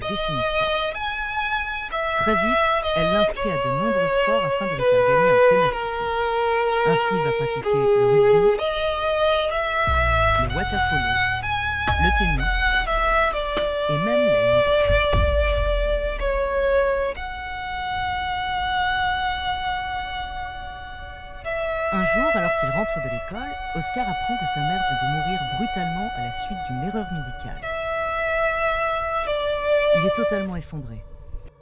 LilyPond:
\new Staff \with { instrumentName = "violin" } { \time 4/4 \tempo 4 = 63 dis''4 gis''4 e''4 dis''8 cis''8~ | cis''4 b'4 ais'2 | gis'4 dis''4 e''4 fis''4 | gis''4 fis''8 e''8 d''2~ |
d''4 cis''4 fis''2~ | fis''2~ fis''8 e''4.~ | e''8 fis''2.~ fis''8~ | fis''4 e''4.~ e''16 d''4~ d''16 | }